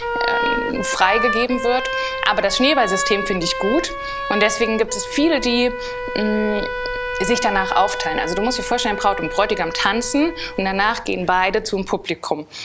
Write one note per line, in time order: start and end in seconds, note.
0.00 0.73 A#4
0.74 0.97 C5
0.97 1.45 D5
1.48 2.45 C5
2.47 3.39 C#5
3.39 3.86 C5
3.86 4.83 C#5
4.87 11.04 B4